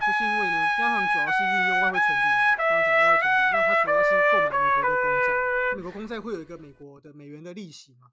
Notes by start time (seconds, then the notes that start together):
0.00 G#5
1.26 F#5
1.93 G#5
2.58 E5
3.21 F#5
3.52 E5
3.86 D5
4.51 C#5
4.82 B4